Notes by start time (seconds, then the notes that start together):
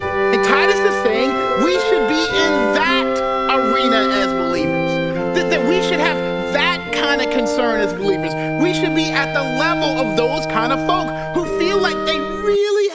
0.00 G3 G4 B4 D5
1.12 C4 C5 E5
1.47 B3
1.71 A3 A4 F5
2.28 G3 D4 B4
2.84 C4 G4 E5
4.56 E3 G5
5.13 F3 A4 F5
6.85 A#3 D4 A#4
8.00 D#3 D#4 G5
11.42 G3 D#5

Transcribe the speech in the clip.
And Titus is saying we should be in that arena as believers. That, that we should have that kind of concern as believers. We should be at the level of those kind of folk who feel like they really